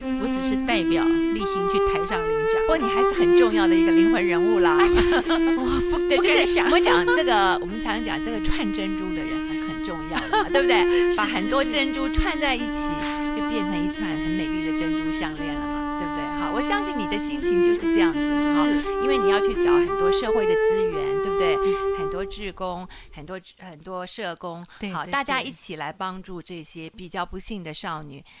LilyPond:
\new Staff \with { instrumentName = "viola" } { \time 4/4 \tempo 4 = 86 c'4 e'4 g'4 a'4 | g'8 f'8 e'4 f'4. e'8 | f'2. dis'4~ | dis'2. f'4 |
dis'2 d'2 | dis'2 d'2~ | d'4 f'8 e'8 d'4 g'4 | f'8 g'8 a'4 g'2 | }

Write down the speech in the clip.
我只是代表立新去台上领奖，不过你还是很重要的一个灵魂人物啦。哎呀，我不 不敢想。我们讲这个，我们常讲这个串珍珠的人还是很重要的， 对不对？把很多珍珠串在一起，就变成一串很美丽的珍珠项链了嘛，对不对？好，我相信你的心情就是这样子嘛，哈。是，因为你要去找很多社会的资源，对不对？很多志工，很多很多社工，好，大家一起来帮助这些比较不幸的少女。